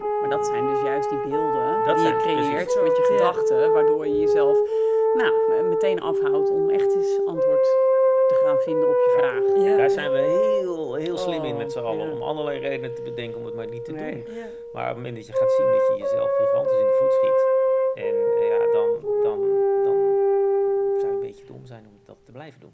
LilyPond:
\new Staff \with { instrumentName = "horn" } { \time 4/4 \tempo 4 = 90 gis'2 a'2 | b'4 a'4 gis'4 a'4~ | a'4 g'2 c''4~ | c''4 b'4 g'4 c''4 |
ais'1~ | ais'2. c''4 | cis''4 c''2 ais'4~ | ais'8 gis'8 g'2. | }